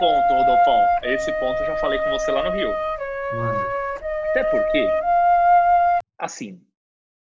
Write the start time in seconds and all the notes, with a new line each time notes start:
0.00 F5
1.01 D#5
2.98 C#5
4.00 D#5
5.00 F5